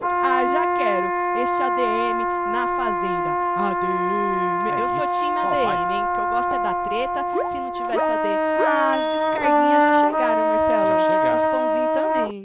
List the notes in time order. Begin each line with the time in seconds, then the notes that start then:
0.02 F4
7.95 D#4
9.42 D4
10.12 D#4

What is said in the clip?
Ah, já quero. Este ADM na Fazenda. ADM. É eu sou time ADM, vai. hein? Que eu gosto é da treta. Se não tivesse o ADM. Ah, as descarguinhas já chegaram, Marcelo. Já chegaram. Os pãozinhos também.